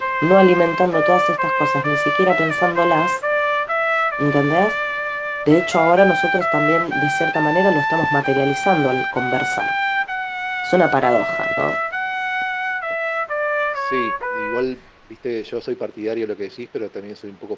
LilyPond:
\new Staff \with { instrumentName = "trumpet" } { \time 4/4 \tempo 4 = 131 c''2 d''4 c''4 | d''4 e''8 d''8 c''4 d''4 | e''4 d''2. | e''8 f''8 g''4 e''4 g''4 |
a''2 g''2 | fis''4 g''4 fis''2 | e''2 fis''2 | e''4 d''4 cis''4 b'4 | }